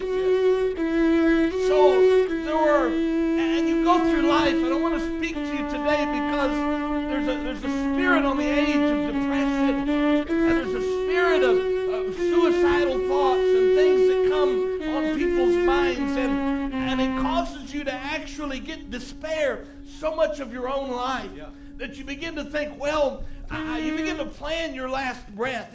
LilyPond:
\new Staff \with { instrumentName = "viola" } { \time 4/4 \tempo 4 = 79 fis'4 e'4 fis'4 e'4~ | e'2. d'4~ | d'2 cis'4 d'4 | cis'4 d'8 e'8 fis'2 |
f'4 fis'2~ fis'8 dis'8 | f'4 cis'4 c'4 cis'4~ | cis'1~ | cis'2. dis'4 | }